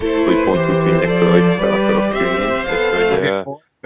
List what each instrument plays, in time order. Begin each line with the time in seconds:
0.00 cello A3, viola E4, violin A4 C5
0.26 violin B4
0.53 cello E3, viola G4, violin C5
1.04 cello F3, viola A4, violin D5
1.58 cello G3, viola G4, violin B4
2.11 cello C4, violin C5 E5
2.64 cello B3, viola A4, violin F5
2.94 cello A3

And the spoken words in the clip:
hogy pont úgy tűnjek fel, hogy fel akarok tűnni. Úgyhogy, Azért, uh,